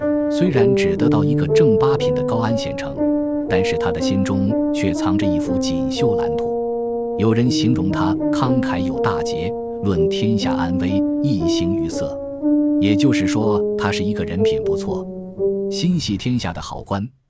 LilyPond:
\new Staff \with { instrumentName = "tuba" } { \time 4/4 \tempo 4 = 121 d'4 g4 d4 a4 | b4 cis'4 d'4 ais4 | c'4 d'4 dis'8 d'8 c'4 | ais2. dis4 |
dis'8 d'8 c'4 ais2 | g4 c'4 d'4 e'4 | cis'4 d'2 gis4~ | gis4 a8 g8 fis4 g4 | }